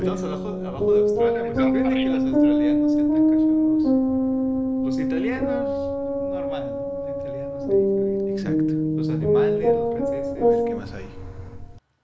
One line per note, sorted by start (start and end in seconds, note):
0.00 0.77 F#3
0.79 1.16 G#3
1.16 1.54 A#3
1.55 2.31 C4
2.32 3.08 D4
3.08 3.84 D#4
3.84 5.38 C4
5.39 7.67 C#4
7.67 8.44 G3
8.44 9.21 D#3
9.22 9.60 G#3
9.63 9.98 A#3
9.98 10.37 C#4
10.40 10.79 A#3